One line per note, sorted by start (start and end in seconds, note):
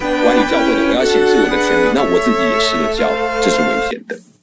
0.00 0.48 B3
0.00 0.49 D4
0.00 0.96 B4
0.00 0.97 G5
0.49 0.98 C#4
0.49 0.97 E4
0.97 1.96 D4
0.97 1.46 F#4
0.97 1.48 A4
0.97 1.96 F#5
1.47 1.96 G#4
1.47 1.95 B4
1.95 3.91 A3
1.95 3.91 A4
1.95 2.93 C#5
1.95 2.94 E5
2.97 3.91 C5
2.97 3.91 F5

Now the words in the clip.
管理教会的，我要显示我的权柄，那我自己也失了教，这是危险的。